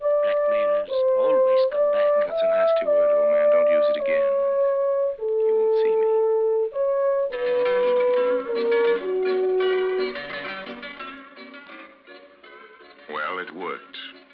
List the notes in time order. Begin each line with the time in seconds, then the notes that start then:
0.00 D5
0.88 C5
1.71 D5
2.29 E5
2.86 D5
3.99 C#5
5.18 A4
6.72 C#5
7.30 B4
8.45 A#4
9.01 F#4